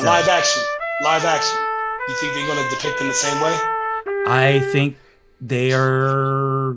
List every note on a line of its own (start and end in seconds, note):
0.00 0.79 D5
0.79 1.19 E5
1.19 1.99 A4
1.99 2.39 B4
2.40 2.80 C5
2.83 3.23 B4
3.23 4.04 A4
4.06 4.87 G4